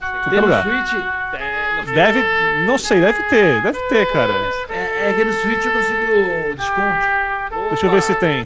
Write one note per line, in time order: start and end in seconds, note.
0.00 1.39 F#4
1.39 1.86 G#4
1.86 2.80 A4
2.83 3.73 G#4
3.73 4.67 B4
4.68 6.55 A4
6.57 7.50 G4
7.50 8.44 A4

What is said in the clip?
Você tem Tudo que é no lugar. Switch? Tem- no Switch, Deve, não. não sei, deve ter, deve ter, cara. É, é que no Switch eu consigo desconto. Deixa eu ver Opa, se tem.